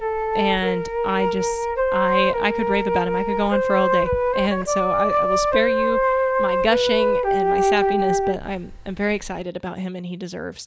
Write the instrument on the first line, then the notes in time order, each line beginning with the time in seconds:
flute
0.00 A4
0.61 A#4
1.76 C5
2.33 A#4
3.50 C5
4.05 B4
4.32 C5
4.49 C#5
4.65 D5
5.51 C5
6.68 B4
7.23 G4